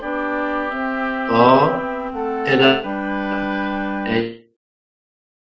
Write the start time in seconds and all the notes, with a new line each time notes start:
0.00 B3 D4 G4 D5
0.70 C4 E5
1.41 B3
2.12 A3 A4 F#5
2.82 G3 D4 B4 G5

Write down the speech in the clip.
Or elder and